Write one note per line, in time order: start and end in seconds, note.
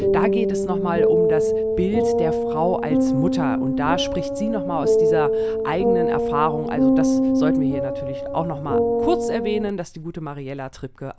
0.00 0.95 G3
0.95 1.91 A3
1.93 2.89 A#3
2.89 3.85 C4
3.87 4.82 C#4
4.82 5.78 A3
5.79 6.75 A#3
6.75 7.69 C4
7.69 8.66 C#4
8.70 9.66 A#3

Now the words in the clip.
Da geht es nochmal um das Bild der Frau als Mutter und da spricht sie nochmal aus dieser eigenen Erfahrung. Also das sollten wir hier natürlich auch nochmal kurz erwähnen, dass die gute Mariella Trippke